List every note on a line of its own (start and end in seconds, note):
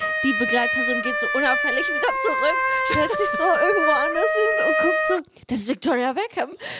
0.00 1.03 D#5
1.03 2.06 D5
2.07 3.10 C5
3.11 4.13 D5
4.13 5.16 D#5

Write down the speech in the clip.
Die Begleitperson geht so unauffällig wieder zurück, stellt sich so irgendwo anders hin und guckt so, das ist Victoria Beckham.